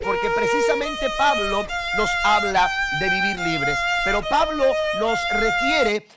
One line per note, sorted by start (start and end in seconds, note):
0.02 0.82 A#4
0.82 1.67 D#5
1.69 2.53 F5
2.54 3.37 G5
3.37 4.21 F5
4.22 5.07 D#5
5.07 5.90 F5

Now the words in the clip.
porque precisamente Pablo nos habla de vivir libres, pero Pablo nos refiere